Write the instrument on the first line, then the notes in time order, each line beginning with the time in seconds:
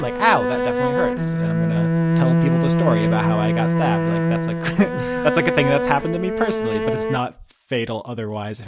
cello
0.00 B3
1.16 E3
4.78 B3
5.99 A3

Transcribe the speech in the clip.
Like, ow, that definitely hurts. And I'm gonna tell people the story about how I got stabbed. Like that's like that's like a thing that's happened to me personally, but it's not fatal otherwise if